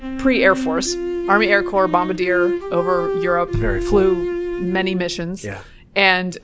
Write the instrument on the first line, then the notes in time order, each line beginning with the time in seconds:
viola
0.00 C4
0.85 F4
1.75 D#4
2.20 F4
2.60 G4
3.47 F4